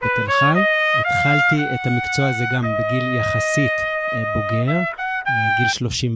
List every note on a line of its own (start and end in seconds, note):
0.01 0.27 B4
0.27 0.53 C#5
0.54 1.04 D#5
1.04 1.56 F5
1.57 2.62 F#5
2.62 4.66 D#5
4.66 4.92 E5
4.97 5.23 F#5
5.25 5.73 G5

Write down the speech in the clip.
בתל חי. התחלתי את המקצוע הזה גם בגיל יחסית בוגר, גיל 30